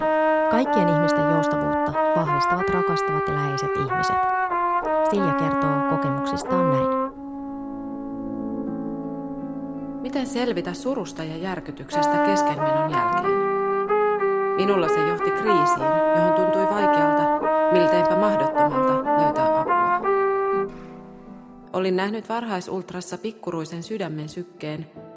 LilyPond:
\new Staff \with { instrumentName = "trombone" } { \time 4/4 \tempo 4 = 93 dis'4 d'2 dis'8 f'8 | g'2 fis'4 f'8 dis'8 | cis'2 c'4 cis'4~ | cis'1~ |
cis'2~ cis'8 d'4 dis'8 | f'8 g'4 gis'8 g'4 gis'8 g'8 | f'8 dis'4. d'4 dis'4~ | dis'8. d'16 c'8 d'8 dis'8 f'8 g'4 | }